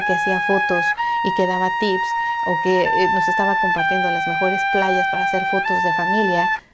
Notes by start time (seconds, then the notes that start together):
0.00 G#5
0.97 A#5
2.84 A5
3.78 G5
5.64 A5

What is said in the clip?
que hacía fotos y que daba tips o que eh, nos estaba compartiendo las mejores playas para hacer fotos de familia,